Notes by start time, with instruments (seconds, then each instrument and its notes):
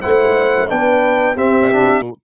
0.00 tuba A3, trombone E4, horn C5, trumpet F#5
0.68 tuba B3, trombone D4, horn B4, trumpet G5
1.35 tuba C4, trombone C4, horn G4, trumpet E5
1.71 trombone D4